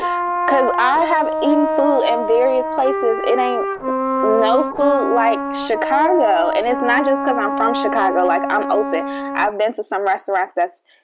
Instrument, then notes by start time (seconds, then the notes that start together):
trombone
0.00 F4
0.96 D#4
2.83 G4
3.79 C4
4.78 C#4
5.71 D#4
6.65 C#4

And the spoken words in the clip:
Because I have eaten food in various places. It ain't no food like Chicago, and it's not just because I'm from Chicago. Like I'm open. I've been to some restaurants that's